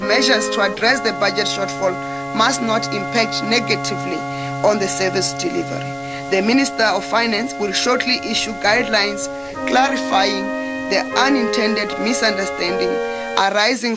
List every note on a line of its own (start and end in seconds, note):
0.00 0.76 G#3
0.00 0.78 C4
0.00 11.08 G#4
0.00 0.78 D#5
0.76 8.75 C#3
0.76 9.53 C#4
0.76 9.55 F5
8.77 9.55 C#4
9.53 11.11 C4
9.53 11.09 D#4
9.53 11.87 D#5
11.08 11.88 G#3
11.08 12.66 G#4
11.08 11.86 C5
11.87 12.66 C#4
11.87 13.41 C#5
11.87 12.65 F5
12.66 13.41 A#3
12.66 13.41 A#4
12.66 13.41 G5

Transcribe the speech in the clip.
measures to address the budget shortfall must not impact negatively on the service delivery. The Minister of Finance will shortly issue guidelines clarifying the unintended misunderstanding arising